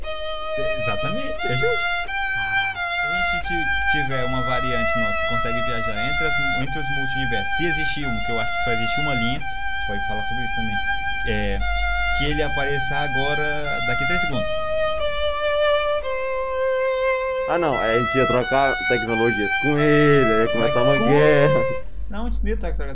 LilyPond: \new Staff \with { instrumentName = "violin" } { \time 4/4 \tempo 4 = 88 dis''2 f''4 g''4 | f''4 g''4 e''2~ | e''8. f''4 g''2 f''16~ | f''4.~ f''16 g''2~ g''16~ |
g''4 f''4 g''2 | f''4 dis''4 d''4. c''8~ | c''2 e''4 fis''4 | g''4 e''4 d''4 c''4 | }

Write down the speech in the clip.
Te- Exatamente, é justo. Caraca. Se a gente ti- tiver uma variante nossa que consegue viajar entre, as, entre os multiversos, se existir um, que eu acho que só existe uma linha, a gente pode falar sobre isso também, é, que ele apareça agora, daqui a 3 segundos. Ah, não, aí a gente ia trocar tecnologias com ele, aí ia começar Mas uma como? guerra. Não, a gente não ia trocar